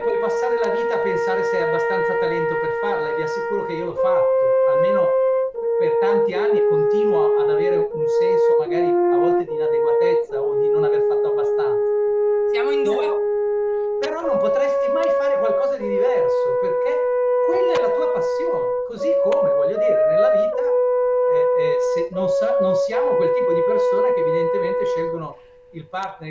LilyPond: \new Staff \with { instrumentName = "horn" } { \time 4/4 \tempo 4 = 76 ais'1~ | ais'4 c''2 ais'4 | gis'2 ais'4 f'4 | ais'4 gis'2.~ |
gis'2 cis''2 | b'1 | cis''4 dis''4 b'2 | cis''4 b'2. | }